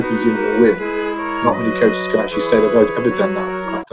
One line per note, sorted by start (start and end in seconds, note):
0.00 0.35 B3
0.00 0.77 D#4
0.00 0.77 F#4
0.00 1.15 B4
0.35 0.73 A#3
0.77 1.53 G#3
0.77 1.54 E4
0.77 1.16 G#4
1.16 1.50 A#4
1.16 1.52 C#5
1.50 2.29 F#3
1.50 2.29 F#4
1.50 3.43 B4
1.50 2.29 D#5
2.29 3.06 E3
2.29 3.06 G#4
2.29 3.83 C#5
3.07 3.83 F#3
3.07 3.64 F#4
3.45 3.83 A#4
3.64 3.83 E4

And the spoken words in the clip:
to New Zealand and win, not many coaches can actually say they've ever done that. In fact,